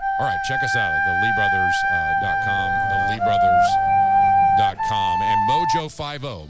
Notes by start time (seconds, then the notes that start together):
0.00 G5
3.18 F5
3.67 G5
4.77 A5